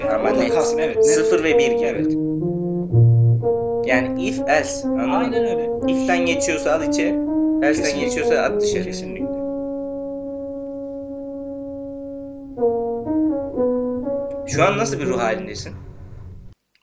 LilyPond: \new Staff \with { instrumentName = "tuba" } { \time 4/4 \tempo 4 = 124 cis'8 c'8 ais4 a4 ais4 | dis4 f4 ais,4 ais4 | c'4 cis'4 c'4 ais4 | c'4 cis'4 d'4 dis'4 |
cis'8 b8 ais8 gis8 fis4 cis'4~ | cis'1~ | cis'2 ais4 dis'8 cis'8 | b4 cis'4 cis4 fis4 | }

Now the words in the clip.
Yani ama net. kalsın evet. Net. Sıfır ve bir gibi. Evet. Yani if else anladın mı? Aynen öyle. If'ten geçiyorsa al içe. Else'den geçiyorsa at dışarı. Kesinlikle. Şu an nasıl bir ruh halindesin?